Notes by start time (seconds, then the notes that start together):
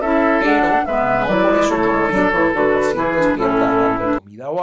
0.00 C#4 E4 A4 E5
0.42 D4 F#5
0.85 G#3 B3 B4 E5
1.27 F#3 E4 D5
1.48 G#3
1.69 A3 A4 C#5
1.91 G#3
2.10 F#3 D4 D5
2.30 E3 E4 C#5
2.53 D3 F#4 B4
2.93 E3 E4 G#4
3.17 D4
3.35 A2 C#4 E4 A4
3.98 D4 B4